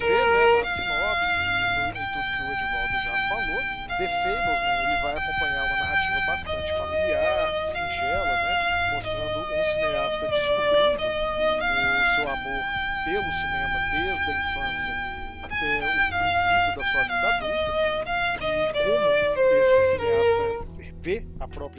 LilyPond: \new Staff \with { instrumentName = "violin" } { \time 4/4 \tempo 4 = 93 ais'4 f''2 g''4~ | g''2 f''2 | g''2 dis''2 | f''2 dis''2 |
d''4 dis''4 f''4 g''4~ | g''1 | gis''8 g''8 f''4 g''8 f''8 dis''4 | f''8 dis''8 d''4 c''4 ais'4 | }